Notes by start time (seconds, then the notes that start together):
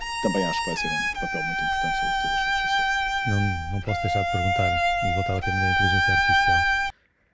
0.00 A#5
0.76 G#5
1.14 G5
3.87 F5
5.41 G5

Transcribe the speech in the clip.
também acho que vai ser um papel muito importante sobre todas as redes sociais. Não, não posso deixar de perguntar e voltar ao tema da inteligência artificial.